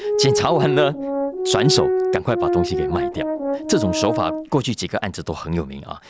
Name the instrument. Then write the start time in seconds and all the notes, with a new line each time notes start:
horn
0.00 G#4
0.46 F#4
0.91 C#4
1.32 F#4
2.27 F4
2.69 F#4
2.89 F4
3.15 D#4
3.37 C#4
3.57 D#4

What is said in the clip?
检查完呢。转手赶快把东西给卖掉，这种手法过去几个案子都很有名啊。